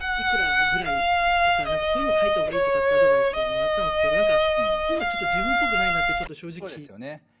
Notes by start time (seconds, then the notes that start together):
0.00 F#5
0.84 F5
1.65 D#5
2.52 C#5
3.33 D#5
5.00 F5